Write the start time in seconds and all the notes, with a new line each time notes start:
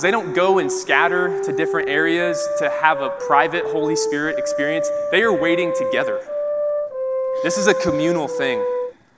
0.00 G4
0.17 F#4
0.86 G4
2.18 D5
2.88 C#5
3.18 B4
3.53 A4
4.24 D5
5.22 C5
6.26 D5
6.90 C5
8.24 B4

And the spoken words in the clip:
they don't go and scatter to different areas to have a private Holy Spirit experience. They are waiting together. This is a communal thing.